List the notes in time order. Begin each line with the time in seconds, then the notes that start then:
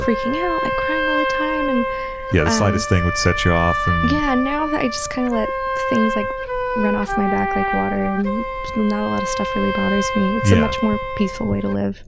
0.00 C5
2.37 D5
5.30 C5
6.47 B4
7.06 G4
8.24 C5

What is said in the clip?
freaking out, like crying all the time, and yeah. The um, slightest thing would set you off. And Yeah, now that I just kind of let things like run off my back like water, and not a lot of stuff really bothers me. It's Yeah. a much more peaceful way to live.